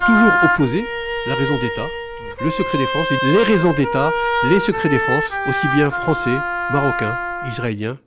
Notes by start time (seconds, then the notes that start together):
0.00 F4
0.58 A#4
2.37 C5
3.82 A#4
4.71 A4
5.29 G4
5.90 F4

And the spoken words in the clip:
toujours opposé la raison d'État, le secret défense, les raisons d'État, les secrets défense, aussi bien français, marocains, israéliens